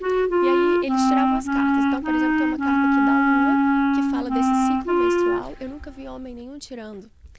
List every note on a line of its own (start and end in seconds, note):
0.00 0.28 F#4
0.28 0.85 F4
0.85 1.42 C4
1.43 2.00 C#4
2.01 2.56 D#4
2.56 4.26 C#4
4.26 4.83 C4
4.84 5.41 F4